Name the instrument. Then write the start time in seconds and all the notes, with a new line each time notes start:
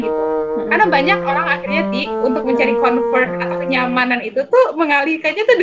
bassoon
0.00 D#3
0.83 F3
1.65 G3
2.03 A3
2.43 A#3
3.24 F3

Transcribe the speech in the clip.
gitu. Mm-mm. Karena banyak orang akhirnya ti untuk mencari comfort atau kenyamanan itu tuh mengalihkannya tuh ke